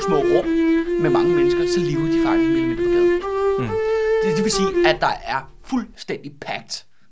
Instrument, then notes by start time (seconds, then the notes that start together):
viola
0.00 G4
0.21 F4
0.44 E4
0.86 F4
1.92 E4
2.77 F4
3.21 G4
3.68 A4
4.51 G4
4.73 F4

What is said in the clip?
små rum med mange mennesker, så lever de faktisk mere eller mindre på gaden. Mm. Det, det vil sige, at der er fuldstændig pagt